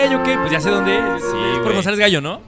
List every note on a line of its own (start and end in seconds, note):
0.00 0.59 F3
0.00 0.31 C4
0.00 0.59 A4
0.00 0.62 C5
0.31 0.45 C#4
0.45 0.60 D#4
0.59 1.18 A#2
0.59 1.20 C#4
0.59 1.19 F4
0.59 1.20 A#4
1.19 1.79 A#3
1.19 1.79 F4
1.19 1.78 A#4
1.19 1.79 C#5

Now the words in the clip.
ok. Pues ya sé dónde es. Ya sé Sí, dónde es. Por. González Gallo, ¿no?